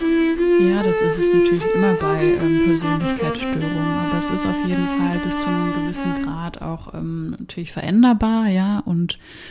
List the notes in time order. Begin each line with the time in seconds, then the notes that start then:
0.00 E4
0.37 F4
0.79 A4
1.17 F4
1.60 A4
2.00 G4
2.18 F4
2.40 E4
2.82 D4
3.00 C4
3.18 A#3
3.38 C4
3.60 D4
4.69 C#4
5.13 D4
5.94 C#4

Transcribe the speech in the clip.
Ja, das ist es natürlich immer bei ähm, Persönlichkeitsstörungen, aber es ist auf jeden Fall bis zu einem gewissen Grad auch ähm, natürlich veränderbar, ja, und